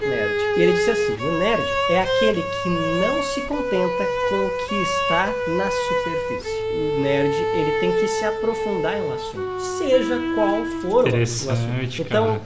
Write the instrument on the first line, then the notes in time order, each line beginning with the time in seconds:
violin
0.00 G#4
1.18 C#5
2.04 C5
2.33 C#5
3.52 B4
4.67 C#5
5.24 B4
6.43 A4
9.34 F#4
9.90 E4